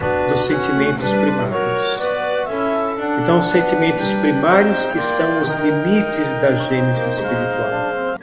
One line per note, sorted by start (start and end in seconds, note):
0.00 0.74 B3
0.00 0.48 D4
0.00 0.97 F#4
0.00 0.49 B4
0.49 0.99 C#4
0.49 0.98 F#5
0.74 0.98 A3
0.98 1.48 G3
0.98 1.50 D4
0.98 1.48 B4
0.98 1.49 B4
1.48 1.98 F#3
1.48 2.51 F#4
1.48 1.99 A#4
1.48 1.98 C#5
1.98 2.47 B3
1.98 2.48 B4
1.98 2.45 D5
2.45 2.97 C#4
2.45 3.47 A4
2.45 2.94 E5
2.51 2.99 E4
2.97 3.46 D4
2.97 4.46 D4
2.97 3.98 F#5
3.48 3.96 B3
3.48 4.46 B4
3.96 4.44 G3
3.96 7.20 G5
4.44 4.93 C4
4.44 4.96 D#4
4.44 4.94 C5
4.93 5.43 A#3
4.93 5.46 F4
4.93 5.43 D5
5.46 5.95 D#3
5.46 7.70 D#4
5.46 6.70 A#4
5.95 6.45 D#4
6.45 6.67 D4
6.67 6.92 C4
6.67 8.17 C5
6.93 7.17 A#3
7.19 8.17 G#3
7.19 8.17 F5
7.70 7.94 D4
7.94 8.17 C4